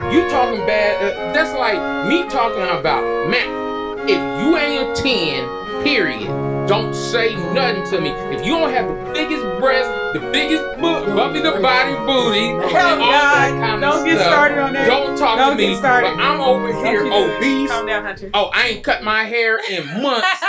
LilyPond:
<<
  \new Staff \with { instrumentName = "oboe" } { \time 4/4 \tempo 4 = 106 cis''4 fis''2 f''4 | dis''4 cis''4 dis''4 f''4~ | f''4 dis''2 cis''4~ | cis''1 |
dis''4 f''4 fis''4 gis''8 f''8~ | f''8 dis''2 f''4 cis''8~ | cis''8 f''4 fis''4 f''4 dis''8~ | dis''4 cis''8 c''2~ c''8 | }
  \new Staff \with { instrumentName = "horn" } { \time 4/4 ais'8 c''8 cis''4 dis''4. cis''8 | c''4 ais'4 gis'2 | ais'2 gis'8 dis'8 f'4~ | f'4 gis'4 ais'2 |
b'2 cis''4 gis'4 | cis''4. c''4 cis''4 gis'8~ | gis'8 cis''4. gis'4 cis''8 ais'8 | g'8 gis'8 ais'8 g'8 gis'2 | }
  \new Staff \with { instrumentName = "saxophone" } { \time 4/4 f'4 ais'4 gis'2~ | gis'8 fis'8 f'4 dis'4 cis'4~ | cis'2 c'4 gis4~ | gis4 cis'4 fis'2~ |
fis'4 gis'4 fis'4 dis'8 f'8 | fis'16 gis'16 ais'4 gis'2 f'8~ | f'8 gis'4 cis'8 dis'8 f'8 cis'8 ais8 | dis'1 | }
  \new Staff \with { instrumentName = "double bass" } { \time 4/4 ais2 c'4 cis'4 | gis4 ais4 c'4 cis'4 | ais4 fis4 gis4 cis4~ | cis4 f4 fis8 gis8 ais8 fis8 |
b4 ais8 gis8 ais4 c'8 cis'8 | ais8 fis8 dis8 gis4 cis'4 cis8~ | cis8 cis'8 b8 ais8 c'8 cis'8 ais8 g8 | dis8 f8 g8 dis8 gis2 | }
>>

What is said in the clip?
You talking bad. Uh, that's like me talking about man. If you ain't a ten, period. Don't say nothing to me. If you don't have the biggest breast, the biggest Don't bu- give Buffy the body because booty, you know and Hell all God, that kind of don't get stuff. started on that. Don't talk Don't to me. started. But I'm over here you do it. obese. Calm down, Hunter. Oh, I ain't cut my hair in months